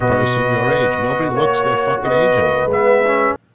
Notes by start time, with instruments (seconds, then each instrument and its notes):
0.00 tuba B2, trombone F#4, horn B4, trumpet D#5
0.65 tuba B3
1.34 tuba A#3, trumpet C#5, horn C#5
2.04 tuba B3, horn B4, trumpet D#5
2.37 tuba A#3
2.65 tuba G#3, trombone B3
2.71 trumpet E5
3.05 trombone C#4